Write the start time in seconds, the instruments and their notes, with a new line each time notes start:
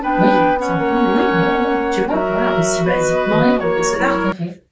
0.00 bassoon B3, clarinet D4, oboe B4, flute G5
0.57 clarinet C#4, oboe C#5, flute F#5
0.78 bassoon A#3
2.08 bassoon F#3, clarinet F#4, oboe A#4, flute E5
2.82 bassoon B3, oboe B4, flute D#5
3.59 bassoon A#3, flute C#5, oboe C#5
3.95 bassoon F#3, clarinet E4, oboe A#4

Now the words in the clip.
oui. Enfin, non, mais oui. oui, oui, Tu vois, voilà, aussi basiquement que cela. Tout à fait.